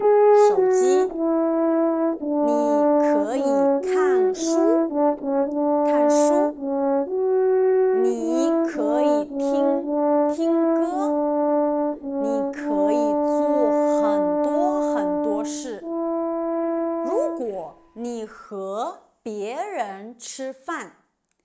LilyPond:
\new Staff \with { instrumentName = "horn" } { \time 4/4 \tempo 4 = 110 gis'4 fis'4 e'2 | d'2 cis'4 fis'4 | e'4 d'8 cis'8 d'2 | cis'4 fis'2 e'4 |
d'4 cis'4 d'4 e'4 | d'2 cis'4 d'4~ | d'1~ | d'4 e'2. | }